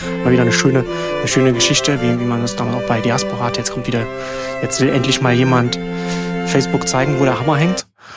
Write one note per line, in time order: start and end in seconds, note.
0.00 0.86 F3
0.00 0.44 C4
0.00 0.88 A4
0.00 0.84 C5
0.44 1.30 F4
0.85 1.08 E3
0.85 1.27 B4
0.85 1.28 D5
1.08 1.29 D3
1.27 1.73 C3
1.27 1.50 G4
1.27 1.49 C5
1.27 1.52 E5
1.50 1.71 F4
1.50 1.74 B4
1.50 1.75 D5
1.71 1.95 C4
1.71 1.93 G4
1.71 1.95 C5
1.71 1.95 E5
1.95 2.17 F3
1.95 2.14 A4
1.95 2.17 D5
1.95 2.17 F5
2.14 4.74 G4
2.14 3.90 B4
2.14 3.91 D5
2.20 3.88 G3
3.88 4.75 C3
3.88 4.76 C5
3.88 5.22 E5
4.76 5.22 C4
4.76 6.96 C4
4.76 5.63 G4
5.22 5.65 E3
5.22 5.64 G5
5.64 6.96 F3
5.64 6.95 A4
5.64 7.80 F5
6.96 7.39 A3
6.96 7.37 F4
6.96 7.39 C5
7.37 7.61 A#3
7.37 7.80 A#4
7.37 7.80 D5
7.61 7.80 C4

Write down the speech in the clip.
Aber wieder eine schöne, eine schöne Geschichte, wie, wie man das damals auch bei Diaspora hat. Jetzt kommt wieder, jetzt will endlich mal jemand Facebook zeigen, wo der Hammer hängt.